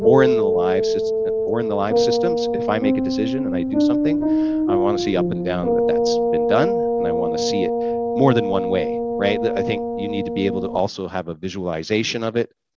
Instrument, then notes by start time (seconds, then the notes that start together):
tuba
0.00 A3
1.89 A#3
2.80 C4
3.73 D4
4.21 D#4
4.67 F4
5.15 F3
5.62 A#3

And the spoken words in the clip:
or in the live system, or in the live systems. If I make a decision and I do something, I want to see up and down that that's been done, and I want to see it more than one way, right? I think you need to be able to also have a visualization of it